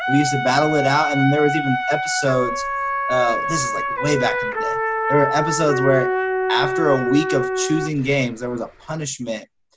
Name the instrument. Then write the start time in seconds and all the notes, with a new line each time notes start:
trumpet
0.00 F#5
2.27 C#5
3.97 B4
4.55 A4
5.68 F#4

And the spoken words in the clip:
We used to battle it out, and then there was even episodes. Uh, this is like way back in the day. There were episodes where after a week of choosing games, there was a punishment,